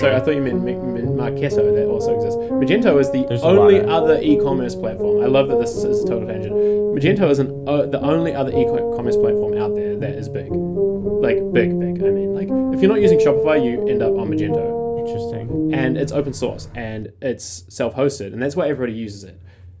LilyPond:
\new Staff \with { instrumentName = "tuba" } { \time 4/4 \tempo 4 = 120 cis'4 fis4 cis4 gis4 | ais4 c'4 cis'4 gis4 | ais8 gis8 fis4 gis4 ais8 gis8 | fis4 gis4 cis2 |
cis'4 ais4 gis2 | cis4 f8 g8 gis8 g8 f4 | g4 c'4 a4 ais8 gis8 | g8 dis8 ais2 dis4 | }